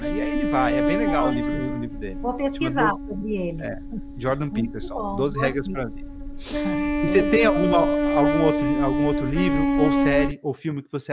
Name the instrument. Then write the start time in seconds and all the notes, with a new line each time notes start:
viola
0.00 D4
1.85 C#4
6.51 D4
9.35 C#4